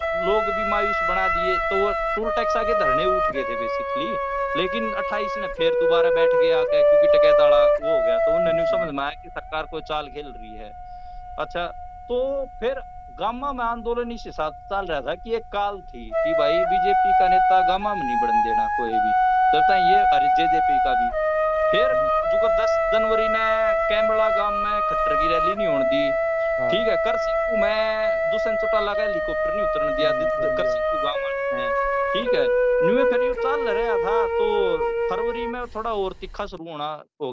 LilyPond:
\new Staff \with { instrumentName = "flute" } { \time 4/4 \tempo 4 = 54 e''2 dis''4 cis''4~ | cis''4 b'4 d''4 e''4 | fis''1~ | fis''2~ fis''8 e''8 fis''4 |
gis''4 fis''2 dis''4 | e''2 dis''4 e''4~ | e''2 dis''2 | cis''4 b'4 ais'2 | }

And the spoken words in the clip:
लोग भी मायूस बना दिए तो वो टोल टैक्स आके धरने उठ गए थे बेसिकली लेकिन 28 ने फिर दोबारा बैठ गया आके क्योंकि टकैताड़ा वो हो गया तो उन्हें नहीं अच्छा। समझ में आया कि सरकार को चाल खेल रही है अच्छा तो फिर गामा में आंदोलन इस हिसाब से चल रहा था कि एक काल थी कि भाई बीजेपी का नेता गामा में नहीं बढ़न देना कोई भी। जब तक ये अरे जेजेपी का भी। फिर हम्म, जुकर दस जनवरी ने कैमला गाँव में खट्टर की रैली नहीं होने दी। हाँ, ठीक है कर सिंह में दुष्यंत चौटाला का हेलीकॉप्टर नहीं उतरने दिया हम्म, कर सिंह गाँव ने। ठीक है न्यू फिर ये चल रहा था तो फरवरी में थोड़ा और तिखा शुरू होना हो